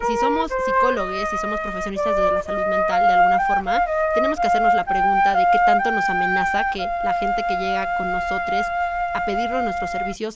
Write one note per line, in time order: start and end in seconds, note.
0.00 0.46 A#4
0.49 0.95 C5
0.95 1.92 D#5
1.95 2.43 D5
2.45 2.91 D#5
2.91 3.38 F5
3.38 3.62 G5
3.65 3.86 F5
3.86 4.34 D#5
4.35 4.84 F5
4.86 5.34 G5
5.34 5.78 F5
5.78 6.75 G5
6.77 10.16 F5